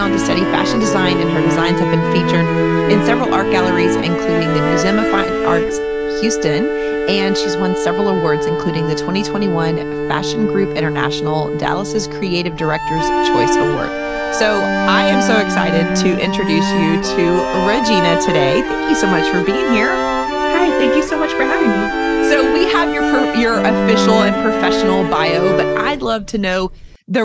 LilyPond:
<<
  \new Staff \with { instrumentName = "violin" } { \time 4/4 \tempo 4 = 74 cis''2 b'2 | a'4 e''2 fis''4~ | fis''1~ | fis''2.~ fis''8 a''8~ |
a''4 g''2. | ais''4 a''2 g''4 | a''2 g''2 | fis''4 e''2 d''4 | }
  \new Staff \with { instrumentName = "violin" } { \time 4/4 e'4 a'2 gis'4 | e'4 a'2.~ | a'1~ | a'1 |
d''1~ | d''4 dis''4 d''8 c''8 ais'4 | e''4 d''8 c''8 b'4 a'4~ | a'4 b'4 a'2 | }
  \new Staff \with { instrumentName = "viola" } { \time 4/4 cis'8 d'8 e'4. b8 e'8 d'8 | cis'4. d'8 e'8 cis'8 d'4~ | d'1~ | d'1 |
f'4 d'2. | g'2 fis'4 g'4~ | g'4 fis'4 g'4 e'4 | d'4. cis'16 b16 cis'4 fis'4 | }
  \new Staff \with { instrumentName = "cello" } { \time 4/4 a,8 b,8 cis8 d8 e2 | a,4 a8 b8 cis'8 a8 d'4~ | d'2 d2~ | d1 |
d'4 ais4 g4 fis4 | g4 c'4 d'8 dis'4. | c'4 d'4 e'4 cis'4 | d'4 g4 a4 d4 | }
>>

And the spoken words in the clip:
on to study fashion design, and her designs have been featured in several art galleries, including the Museum of Fine Arts Houston, and she's won several awards, including the 2021 Fashion Group International Dallas's Creative Directors Choice Award. So I am so excited to introduce you to Regina today. Thank you so much for being here. Hi, thank you so much for having me. So we have your your official and professional bio, but I'd love to know the